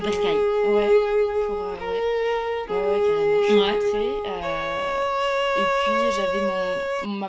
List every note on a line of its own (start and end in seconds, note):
0.00 1.76 G#4
1.79 2.66 A#4
2.66 4.41 G#4
4.41 7.05 C#5